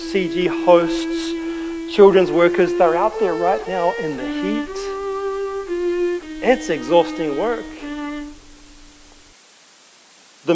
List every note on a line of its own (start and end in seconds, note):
0.00 2.07 E4
2.07 3.10 F4
3.10 3.62 A4
3.65 4.17 A#4
4.18 4.66 D4
4.66 5.67 G4
5.67 6.19 F4
6.22 7.77 D#4
7.81 8.32 D4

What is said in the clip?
CG hosts, children's workers, they're out there right now in the heat. It's exhausting work. The